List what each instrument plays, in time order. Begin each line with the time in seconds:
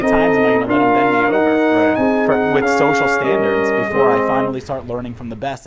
0.00 tuba C4, trombone D#4, horn A4, trumpet D#5
0.66 tuba D4, trombone F4, horn A#4, trumpet F5
1.30 tuba D#4, trombone D#4, trumpet F#5
1.95 tuba C4, horn G#4, trumpet G#5
2.30 trumpet F#5
2.60 tuba C#4, trombone C#4, trumpet F5
3.22 tuba G3, horn A#4, trumpet D#5
3.87 tuba G#3, trombone C4, horn G#4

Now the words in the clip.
uh, times am I going to let them bend me over? Right. For, with social standards before I finally start learning from the best.